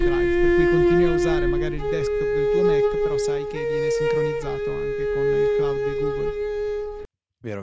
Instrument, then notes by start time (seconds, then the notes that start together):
viola
0.00 F4
1.78 G#4
3.54 A#4
4.42 G#4